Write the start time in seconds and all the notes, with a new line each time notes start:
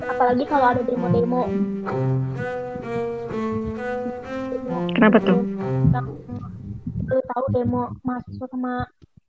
0.00 B3
0.49 C4
0.95 F3
1.40 G3
1.90 C3
2.35 B3
2.83 A#3
3.32 A3
3.76 B3
4.25 C4
4.68 F3
5.19 G3
5.61 C3